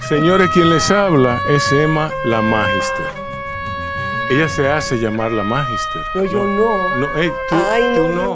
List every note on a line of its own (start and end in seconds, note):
0.00 1.03 D#5
1.04 2.08 C#5
2.08 3.12 C5
3.14 5.18 C#5
5.18 6.22 D#5
6.24 7.24 C#5
7.24 8.28 C5